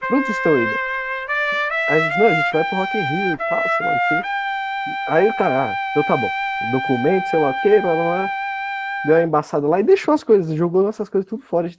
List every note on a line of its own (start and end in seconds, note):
0.01 1.28 C5
1.28 1.70 D5
1.70 2.10 E5
2.10 2.52 F5
2.52 3.37 G5
3.39 3.80 E5
3.80 4.23 F5
4.23 9.29 G5